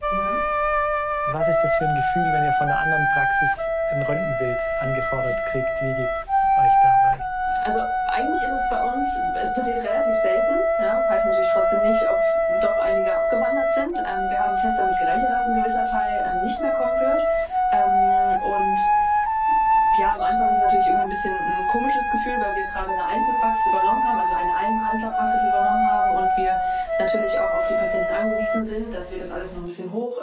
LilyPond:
\new Staff \with { instrumentName = "flute" } { \time 4/4 \tempo 4 = 67 d''4. e''8 fis''4 g''4 | e''2. g''4 | fis''2. e''4~ | e''2.~ e''8 fis''8~ |
fis''2~ fis''8 e''4 fis''8~ | fis''8 gis''4 a''4 fis''4 gis''8~ | gis''4. a''2~ a''8 | fis''2 e''2 | }